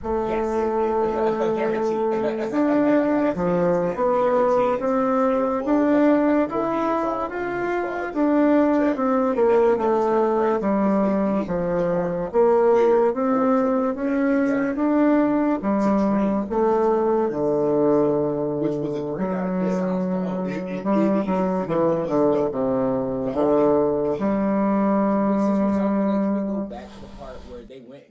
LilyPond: \new Staff \with { instrumentName = "bassoon" } { \time 4/4 \tempo 4 = 72 a2. d'4 | f8. b4 c'4 d'4 e'16~ | e'8. f'4 d'4 c'8 ais8 a16~ | a8. g4 f4 ais4 c'16~ |
c'8. cis'4 d'4 g4 a16~ | a8. d2~ d16 fis4~ | fis4 g8 fis8 e8 d8 c4 | d4 g2. | }